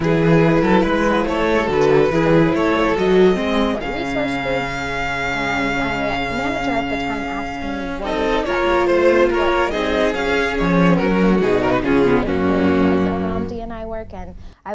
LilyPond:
<<
  \new Staff \with { instrumentName = "violin" } { \time 4/4 \tempo 4 = 142 b'2. cis''4 | b'2 cis''4 dis''4~ | dis''4 f''2.~ | f''1~ |
f''2. dis''4 | cis''4 c''4 cis''4 dis''4 | f''4 cis''4 ais'4 gis'8 ais'16 b'16 | gis'4 fis'2. | }
  \new Staff \with { instrumentName = "violin" } { \time 4/4 gis'4. a'8 b'4 a'4~ | a'4 gis'4 a'2 | gis'1~ | gis'1~ |
gis'2. a'4 | ais'4 c''4 ais'4 gis'4~ | gis'2 fis'2 | f'4 cis'2. | }
  \new Staff \with { instrumentName = "viola" } { \time 4/4 e'1 | fis'4 e'2 fis'4 | c'4 cis'2.~ | cis'1~ |
cis'2. dis'4 | f'2. dis'4 | cis'2. dis'4 | cis'8 b8 ais2. | }
  \new Staff \with { instrumentName = "cello" } { \time 4/4 e4. fis8 gis4 a4 | d4 e4 a4 fis4 | gis4 cis2.~ | cis1~ |
cis2 cis'4 c'4 | ais4 a4 ais4 c'4 | cis'4 f4 fis4 b,4 | cis4 fis,2. | }
>>